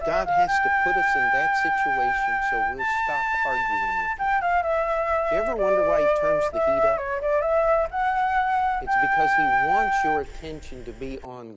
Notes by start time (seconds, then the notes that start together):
0.00 E5
0.25 F5
0.47 G5
2.77 A5
4.18 G5
4.41 F5
4.62 E5
5.57 D5
6.52 E5
6.97 C#5
7.21 D5
7.41 E5
7.90 F#5
8.86 G5